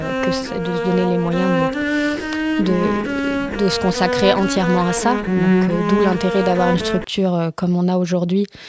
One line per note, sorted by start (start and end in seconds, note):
0.01 0.44 C4
0.45 1.32 A#3
1.32 1.73 C4
1.73 2.17 D4
2.20 2.64 D#4
2.66 3.05 G#3
3.05 3.49 C#4
3.54 3.94 A#3
3.94 4.38 B3
4.38 4.60 C#4
4.60 4.81 B3
4.81 5.01 A#3
5.01 5.23 G#3
5.26 5.69 F#3
5.69 6.13 G#3
6.13 6.56 A#3
6.56 6.77 B3
6.79 7.01 A3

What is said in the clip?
que de se donner les moyens de, de, de se consacrer entièrement à ça. Donc d'où l'intérêt d'avoir une structure comme on a aujourd'hui,